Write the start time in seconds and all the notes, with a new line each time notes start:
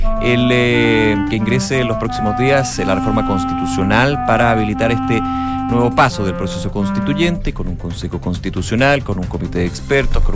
0.00 A3
0.70 D4
1.34 G3
1.70 A3
2.05 B3
2.75 C4
4.07 B3
4.70 C4
6.06 F3
6.75 G3